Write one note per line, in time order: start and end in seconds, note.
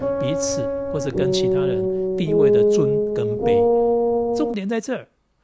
0.00 1.12 C#4
1.14 2.25 F#3
2.25 3.39 G#3
3.41 4.54 A#3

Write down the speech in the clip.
彼此或者跟其他人地位的尊跟卑。重点在这儿